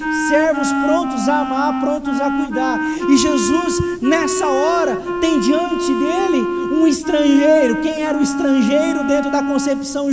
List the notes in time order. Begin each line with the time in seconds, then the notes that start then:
0.00 D#4
0.50 C#4
1.00 C4
2.00 C#4
2.49 D#4
2.98 F4
4.00 F#4
5.03 F4
7.00 D#4
8.00 C#4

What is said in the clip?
servos prontos a amar, prontos a cuidar. E Jesus, nessa hora, tem diante dele um estrangeiro. Quem era o estrangeiro dentro da concepção